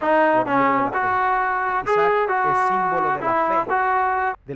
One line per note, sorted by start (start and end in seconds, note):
0.01 0.46 D#4
0.46 0.92 C#4
0.93 1.85 F#4
1.85 2.28 G#4
2.28 3.20 F#4
3.20 3.66 E4
3.69 4.35 F#4